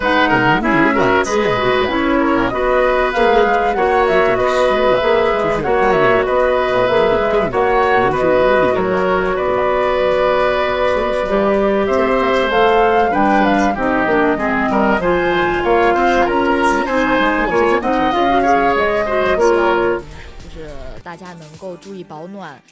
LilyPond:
<<
  \new Staff \with { instrumentName = "flute" } { \time 4/4 \tempo 4 = 96 fis''4 e''4 dis''4 cis''4 | dis''4 f''4 fis''8 e''8 dis''4 | e''4 fis''8 e''8 dis''4 e''4 | fis''4 dis''4 cis''4 d''4~ |
d''2. e''4 | f''4 g''8 f''8 dis''2 | gis''4 f''4 ais''4 gis''4~ | gis''8 fis''8 f''4 dis''4 cis''4 | }
  \new Staff \with { instrumentName = "oboe" } { \time 4/4 b'8 ais'8 gis'8 ais'8 b'4. ais'8 | b'2 cis''4 b'4~ | b'4 cis''4 b'2 | cis''4 b'4 ais'4 b'4~ |
b'2. c''4~ | c''4 b'4 g'4 gis'8 ais'8 | c''4 cis''8 c''8 ais'4 c''4 | cis''8 dis''4 cis''4 c''8 ais'4 | }
  \new Staff \with { instrumentName = "clarinet" } { \time 4/4 dis'4 e'8 fis'8 gis'8 fis'8 e'4 | fis'4 gis'4 fis'2 | gis'4 fis'2 gis'4 | fis'1~ |
fis'2 g'2 | a'4 d'4 dis'8 d'8 c'4 | f'2. dis'4 | f'8 dis'8 f'16 fis'16 gis'4 fis'8 f'4 | }
  \new Staff \with { instrumentName = "bassoon" } { \time 4/4 gis4 cis'4 gis4 cis'4 | b4 ais8 gis8 ais4 b4 | ais8 gis8 ais4 b4 ais8 gis8 | ais4 b4 fis4 b4~ |
b2 g4 c'4 | a4 g4 c'8 ais8 gis8 g8 | f4 ais8 c'8 cis'4 c'8 gis8 | ais8 c'8 cis'4 gis4 ais4 | }
>>